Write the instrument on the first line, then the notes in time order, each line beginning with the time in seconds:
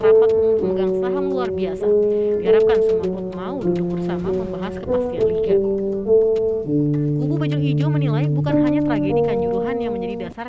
tuba
0.00 A3
0.61 F#3
1.79 G#3
2.44 A3
3.01 F#3
3.62 F3
4.24 F#3
4.87 B3
5.18 A3
5.46 G3
6.05 A3
6.65 D3
8.48 D4
9.09 A#3